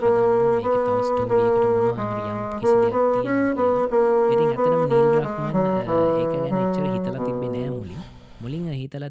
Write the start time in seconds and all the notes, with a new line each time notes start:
0.00 A#3
0.61 B3
1.28 A#3
1.96 G#3
2.61 A#3
2.90 B3
3.23 C#4
3.55 B3
3.90 A#3
4.55 B3
4.89 A#3
5.22 G#3
5.52 F#3
5.85 E3
6.49 F#3
7.14 B2